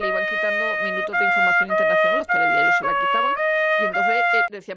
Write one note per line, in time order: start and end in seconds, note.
0.00 1.11 D#5
1.12 1.68 F5
1.68 2.24 D#5
2.28 2.82 F5
2.82 3.35 C#5
3.35 3.92 D#5
3.93 4.48 F5